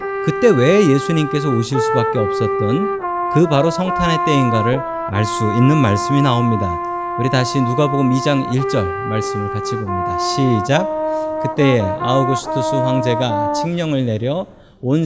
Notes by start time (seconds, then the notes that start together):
0.00 G4
1.73 A4
2.15 G4
3.00 F4
3.42 E4
3.86 F4
4.75 E4
5.13 F4
8.59 G4
9.86 F4
10.70 D#4
11.56 C#4
11.79 D#4
11.99 F4
12.46 D#4
13.26 D4